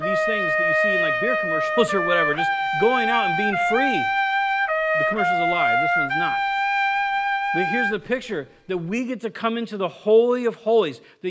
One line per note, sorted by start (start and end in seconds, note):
0.00 1.87 D#5
1.87 2.34 D5
2.36 3.52 G5
3.52 3.74 F5
3.74 4.67 G5
4.67 5.14 D#5
5.17 6.09 F5
6.09 7.97 G5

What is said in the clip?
these things that you see in like beer commercials or whatever, just going out and being free. The commercial's alive. This one's not. But here's the picture that we get to come into the Holy of Holies, that